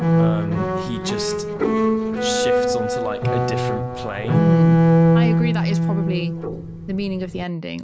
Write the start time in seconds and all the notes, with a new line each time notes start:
0.00 E3
0.54 F#3
1.07 G#3
1.63 A3
2.15 B3
3.22 B2
4.29 E3